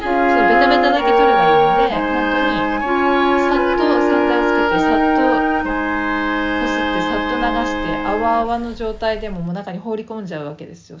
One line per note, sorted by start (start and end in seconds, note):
0.00 0.49 C#4
0.00 0.95 F4
0.00 0.94 G#4
0.00 0.97 F5
0.49 0.96 C4
0.95 1.89 A#3
0.95 1.88 A#4
0.95 1.88 C#5
0.95 1.89 G5
1.89 2.82 G#3
1.89 2.84 D#4
1.89 2.80 C5
1.89 4.69 G#5
2.80 3.76 C#4
2.80 4.69 F4
2.80 3.50 C#5
3.54 3.76 B4
3.76 4.71 D4
3.76 5.64 A#4
4.69 8.44 D#4
4.69 5.64 D#4
4.69 5.63 G5
5.64 8.45 G#3
5.64 8.46 C5
5.64 8.48 G#5